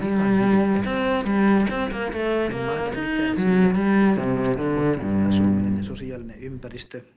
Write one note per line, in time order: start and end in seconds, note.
0.00 0.83 G3
0.84 1.24 C4
1.24 1.66 G3
1.70 1.91 C4
1.91 2.12 A#3
2.12 2.51 A3
2.51 2.92 A#3
2.94 3.36 D#4
3.37 3.75 F#3
3.75 4.16 G3
4.16 4.57 C3
4.57 4.99 D3
5.01 5.84 G2